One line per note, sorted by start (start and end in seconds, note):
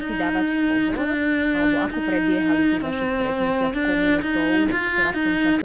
0.00 0.94 D#4
0.96 1.90 D4
1.90 2.81 D#4
2.81 3.74 C4
3.74 4.21 D4
4.21 4.68 D#4
4.71 5.13 F4
5.13 5.60 D#4